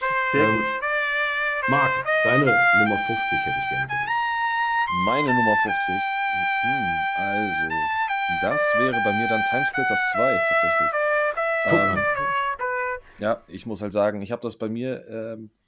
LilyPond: \new Staff \with { instrumentName = "trumpet" } { \time 4/4 \tempo 4 = 148 c''2 d''2 | c''4 dis''4 f''4 g''4~ | g''4. gis''8 ais''2 | c'''4 a''4 g''2~ |
g''2. a''4 | g''4 d''4 g''2 | fis''4 e''2 d''4 | e''4. d''8 cis''4 b'4 | }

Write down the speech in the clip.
Sehr ähm, gut. Marc, deine Nummer 50 hätte ich gerne gewusst. Meine Nummer 50? Hm, also, das wäre bei mir dann Timesplitters 2 tatsächlich. Guck ähm, an. Ja, ich muss halt sagen, ich habe das bei mir, ähm,